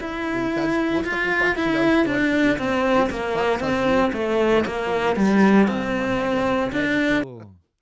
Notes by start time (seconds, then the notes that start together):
0.00 E4
1.04 F4
1.56 E4
2.05 D4
2.58 C4
3.10 A#3
3.59 C4
4.13 A3
4.65 A#3
5.16 G3
5.68 C4
6.72 D4